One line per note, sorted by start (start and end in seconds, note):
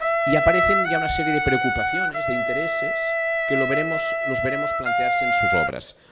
0.00 0.85 E5
0.85 2.11 F#5
2.13 4.85 E5
4.85 5.69 F5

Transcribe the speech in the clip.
Y aparecen ya una serie de preocupaciones, de intereses, que lo veremos, los veremos plantearse en sus obras.